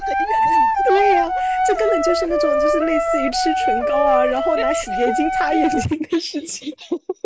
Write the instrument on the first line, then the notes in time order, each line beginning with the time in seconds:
flute
0.00 G5
0.26 A5
0.74 G5
1.26 F#5
1.75 E5
2.29 D5
2.79 E5
3.31 F#5
3.80 D5
4.32 E5
4.84 F#5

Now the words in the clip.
很远的宇宙。对呀、这根本就是那种就是类似于吃唇膏啊，然后拿洗洁精擦眼睛的事情。